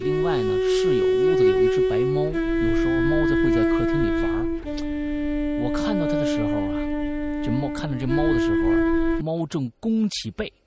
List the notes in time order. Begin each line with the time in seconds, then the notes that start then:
0.00 F#4
2.32 E4
4.64 D4
8.08 E4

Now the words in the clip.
另外呢，室友屋子里有一只白猫，有时候猫在会在客厅里玩儿我看到它的时候啊，这猫看到这猫的时候啊，猫正弓起背，